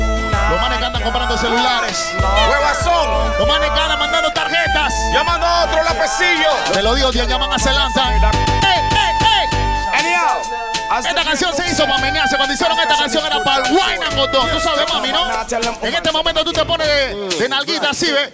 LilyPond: \new Staff \with { instrumentName = "violin" } { \time 4/4 \tempo 4 = 124 e''2 fis''2 | e''2 d''2 | f''4 g''4 a''4 g''4~ | g''2. a''4~ |
a''1~ | a''1 | g''2 a''4 fis''4~ | fis''4 e''2 fis''4 | }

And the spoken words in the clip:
Los manes que andan comprando celulares. Huevazón. Los manes que andan mandando tarjetas. Llamando a otro lapecillo. Te lo digo, Dios, llaman a Celanta. ¡Ey, ey, ey! Anyhow. Esta canción se hizo para menearse. Cuando hicieron esta canción era para el wine and godón. Tú sabes, mami, ¿no? En este momento tú te pones de, de nalguita así, ¿ves?